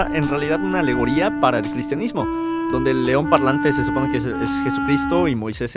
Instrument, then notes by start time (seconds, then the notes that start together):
clarinet
0.02 D4
2.16 E4
3.20 D4
4.28 C#4